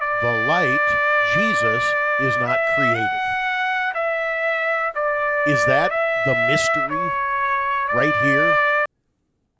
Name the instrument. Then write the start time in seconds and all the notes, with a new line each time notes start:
trumpet
0.00 D5
2.46 E5
2.95 F#5
3.94 E5
4.95 D5
5.90 E5
6.89 C#5
7.88 D5